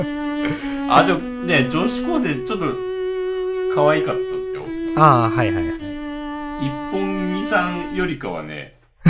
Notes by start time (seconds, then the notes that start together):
0.00 D4
0.60 C#4
1.19 B3
2.32 F#4
4.65 E4
5.79 D4